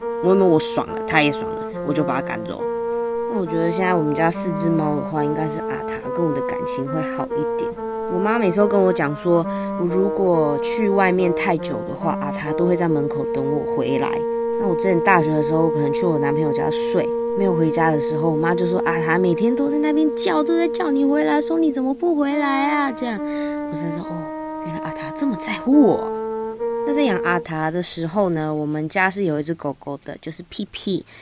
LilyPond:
\new Staff \with { instrumentName = "bassoon" } { \time 4/4 \tempo 4 = 70 ais4 a4 f4 ais4 | a4 g4 a4 b4 | c'8 ais8 a4 ais8 gis8 g8 dis8 | ais4 dis8 f8 g8 dis8 ais4~ |
ais1~ | ais1~ | ais2 dis'4 d'4 | dis'2 a4 ais4 | }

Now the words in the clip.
摸一摸我爽了，它也爽了，我就把它赶走。那我觉得现在我们家四只猫的话，应该是阿塔跟我的感情会好一点。我妈每次都跟我讲说，我如果去外面太久的话，啊，她都会在门口等我回来。那我之前大学的时候，我可能去我男朋友家睡，没有回家的时候，我妈就说啊，她每天都在那边叫，都在叫你回来，说你怎么不回来啊？这样，我才说哦，原来阿塔这么在乎我。那在养阿塔的时候呢，我们家是有一只狗狗的，就是屁屁。